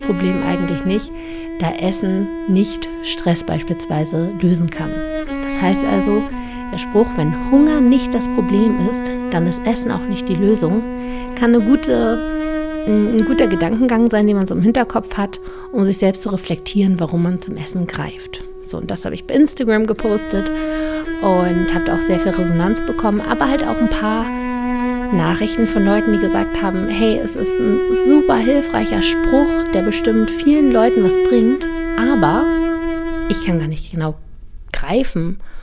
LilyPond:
\new Staff \with { instrumentName = "viola" } { \time 4/4 \tempo 4 = 57 cis'4 e'2.~ | e'8 dis'8 cis'4 b2~ | b2. dis'4~ | dis'8 e'8 fis'2.~ |
fis'2. dis'4 | e'2 dis'4 b4 | e'2 fis'4 e'4~ | e'4 fis'4 e'2 | }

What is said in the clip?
Problem eigentlich nicht, da Essen nicht Stress beispielsweise lösen kann. Das heißt also, der Spruch, wenn Hunger nicht das Problem ist, dann ist Essen auch nicht die Lösung, kann eine gute, ein guter Gedankengang sein, den man so im Hinterkopf hat, um sich selbst zu reflektieren, warum man zum Essen greift. So, und das habe ich bei Instagram gepostet und habe auch sehr viel Resonanz bekommen, aber halt auch ein paar Nachrichten von Leuten, die gesagt haben, hey, es ist ein super hilfreicher Spruch, der bestimmt vielen Leuten was bringt, aber ich kann gar nicht genau greifen,